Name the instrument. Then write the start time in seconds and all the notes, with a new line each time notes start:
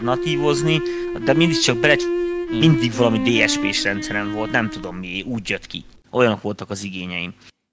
viola
0.00 F4
1.21 E4
1.64 F4
2.47 E4
2.92 C4
3.32 D4
3.73 D#4